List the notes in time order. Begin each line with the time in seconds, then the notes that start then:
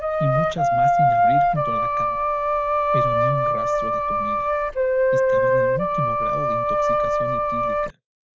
0.00 D#5
0.56 F5
1.55 D5
4.74 C5
5.78 D5